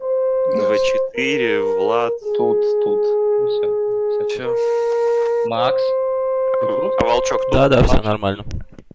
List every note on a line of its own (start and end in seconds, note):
0.00 1.11 C5
1.14 2.21 A#4
2.21 4.42 G#4
4.42 5.54 A#4
5.55 7.77 C5